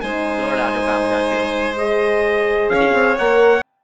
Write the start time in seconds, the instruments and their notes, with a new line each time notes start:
0.00 bassoon G#3, horn D#4, violin C5, trumpet G#5
1.76 horn G#4, trumpet D#5
2.69 bassoon C#4, violin C#5, trumpet F5
2.92 bassoon C4
3.18 bassoon A#3, horn A#4, trumpet F#5